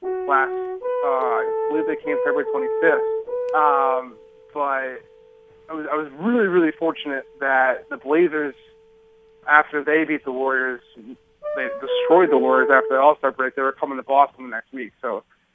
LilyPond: \new Staff \with { instrumentName = "horn" } { \time 4/4 \tempo 4 = 147 fis'2 b'4 a'4~ | a'4 b'4 a'2 | b'2 a'2~ | a'1~ |
a'1~ | a'1~ | a'1 | d''8 cis''8 b'4 a'2 | }